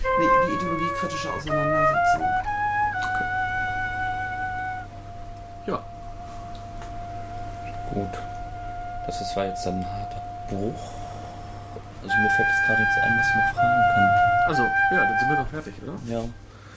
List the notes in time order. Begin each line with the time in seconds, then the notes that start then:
0.03 C5
0.46 C#5
1.48 D#5
1.93 F5
2.18 F#5
2.45 G#5
2.92 F#5
4.85 F5
12.07 G5
13.55 F5
14.51 G5